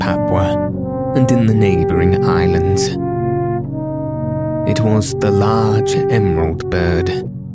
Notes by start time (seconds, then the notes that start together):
0.00 D4
0.74 C4
1.46 G4
2.90 F4
3.63 D#4
5.07 G4
6.53 F#4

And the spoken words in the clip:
Papua and in the neighboring islands. It was the large emerald bird,